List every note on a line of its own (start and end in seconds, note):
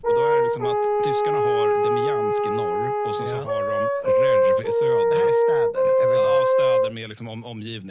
0.03 0.60 A#4
0.60 3.45 G#4
3.45 4.03 C#5
4.04 4.62 C5
4.64 5.74 A#4
5.74 6.89 C5